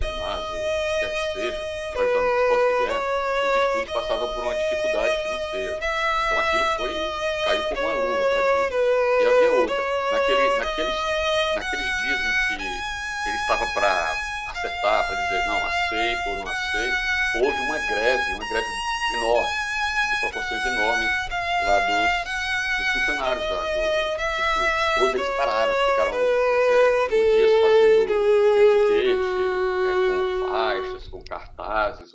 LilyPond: \new Staff \with { instrumentName = "violin" } { \time 4/4 \tempo 4 = 62 dis''2 b'4 cis''4 | dis''2 e''4 dis''4 | cis''4 b'4 cis''4 dis''4 | fis''4 gis''2 f''4~ |
f''4 fis''4 gis''4 ais''4 | gis''4 fis''4 f''4 fis''4 | dis''4 e''4 cis''4 b'4 | a'4 gis'4 fis'2 | }